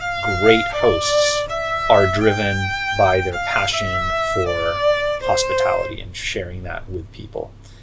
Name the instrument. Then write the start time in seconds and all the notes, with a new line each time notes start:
violin
0.00 F5
0.72 D5
1.49 E5
2.20 G5
3.32 F5
3.72 E5
4.46 D5
5.20 C5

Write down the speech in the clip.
great hosts are driven by their passion for hospitality and sharing that with people.